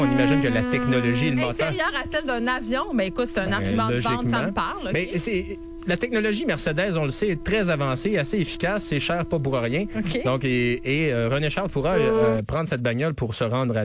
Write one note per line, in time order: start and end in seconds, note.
0.00 0.47 C#4
0.47 1.40 B3
1.40 11.88 E4
11.91 12.39 A3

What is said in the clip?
On imagine que la technologie le moteur... Inférieure à celle d'un avion, ben écoute, c'est un Ben, argument de vente, ça me parle. Mais c'est la technologie Mercedes, on le sait, est très avancée, assez efficace, c'est cher pas pour rien. Donc et, et, euh, René Charles pourra euh, prendre cette bagnole pour se rendre à